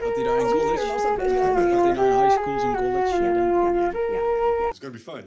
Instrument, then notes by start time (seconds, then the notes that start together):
flute
0.00 A#4
0.77 G#4
1.17 F#4
1.54 F4
1.97 G4
2.36 G#4
2.74 F#4
3.12 F4
3.93 A#4